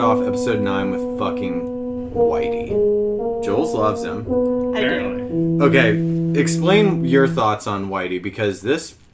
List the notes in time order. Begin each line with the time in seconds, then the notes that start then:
0.00 B3
2.14 A#3
2.68 G#3
3.18 A#3
4.28 B3
5.29 E3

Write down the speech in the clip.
off episode nine with fucking Whitey. Jules loves him. I do. Apparently. Okay, explain your thoughts on Whitey because this